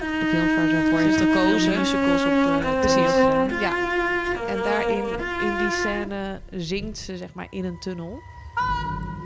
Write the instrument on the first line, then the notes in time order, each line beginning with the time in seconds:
cello
0.00 D#4
1.75 C#4
2.62 C4
3.50 F4
4.35 A#3
5.18 F4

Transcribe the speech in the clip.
de films waar ze voor Ze heeft, gekozen. veel musicals op eh toneel gedaan. Ja. En daarin, in die scène, zingt ze zeg maar in een tunnel.